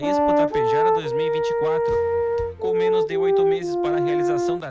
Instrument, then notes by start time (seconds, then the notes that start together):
horn
0.01 D4
0.50 A4
1.02 A#4
2.59 A4
3.09 G4
3.59 F4